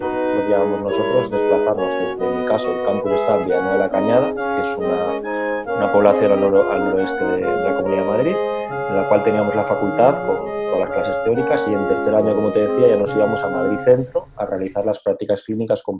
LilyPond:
<<
  \new Staff \with { instrumentName = "clarinet" } { \time 4/4 \tempo 4 = 138 b'2 cis''4 b'4 | cis''4 dis''2 e''4 | fis''4 dis''4 f''4 dis''4 | gis''4 f''4 dis''4 f''4 |
fis''4 f''4 dis''2 | f''1 | dis''4 f''4 fis''4 f''4 | dis''2 f''2 | }
  \new Staff \with { instrumentName = "horn" } { \time 4/4 fis'4 gis'4 ais'4 gis'4 | fis'2 b'2 | ais'4 gis'2~ gis'8 ais'8 | c''4 cis''4 c''8 ais'8 gis'4 |
ais'8 c''8 cis''2 c''4 | cis''1~ | cis''8 c''8 cis''4 ais'4 f'4 | ais'4 gis'2. | }
  \new Staff \with { instrumentName = "saxophone" } { \time 4/4 dis'2 e'4 dis'4 | cis'4 b4 fis'4 gis'4 | cis'4 dis'4 cis'4 c'8 cis'8 | dis'4 cis'4 gis'8 g'8 f'8 dis'8 |
cis'8 dis'8 f'8 cis'8 ais'4 gis'4~ | gis'1~ | gis'2 cis'2~ | cis'4 c'4 cis'4 c'4 | }
  \new Staff \with { instrumentName = "tuba" } { \time 4/4 b4 gis4 g4 gis4 | ais4 b4. ais8 gis4 | ais4 c'4 cis'4 gis4~ | gis4 ais4 c'4 cis'8 c'8 |
ais4 gis4 g4 gis4 | cis2~ cis8 dis8 f8 fis8 | gis4 cis'4 ais4 gis4 | fis4 gis4 cis2 | }
>>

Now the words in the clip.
Es lo que llamamos nosotros, desplazarnos desde, mi caso, el campus está en Villanueva Cañada, que es una, población al, noroeste de, la Comunidad de Madrid, en la cual teníamos la facultad con todas las clases teóricas y en tercer año, como te decía, ya nos íbamos a Madrid Centro a realizar las prácticas clínicas con